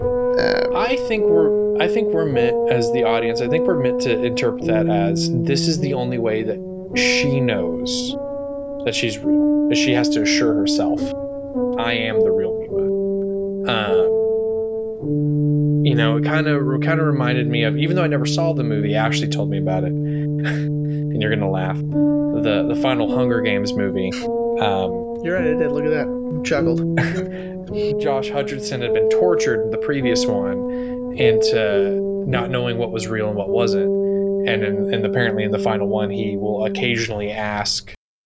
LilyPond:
\new Staff \with { instrumentName = "tuba" } { \time 4/4 \tempo 4 = 52 b4 gis4 ais4 b4 | e4 fis4 b4 cis'4 | d'4. cis'8 b8 a8 g4 | a4 d2.~ |
d2. d'4 | b4 ais4 b4 e8 fis8 | gis4 a4 b4 a8 g8 | fis4 g2. | }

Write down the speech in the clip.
Um, I think we're I think we're meant as the audience, I think we're meant to interpret that as this is the only way that she knows that she's real. That she has to assure herself, I am the real Mima. Um you know, it kind of kind of reminded me of even though I never saw the movie, Ashley told me about it. and you're going to laugh. The the final Hunger Games movie. Um you're right i did look at that I chuckled Josh Hutcherson had been tortured in the previous one into not knowing what was real and what wasn't. And in, and apparently in the final one, he will occasionally ask